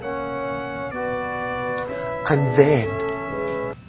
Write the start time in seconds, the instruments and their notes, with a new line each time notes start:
0.00 tuba A#3, trombone C#4, horn C#5, trumpet F#5
0.90 tuba B3, trombone F#4, horn B4, trumpet D5
1.87 tuba C#4, trombone E4, trumpet E5
2.32 tuba B3, trombone D4, horn G#4
2.79 tuba A3, trombone C#4, horn A4
3.29 tuba G#3, horn B4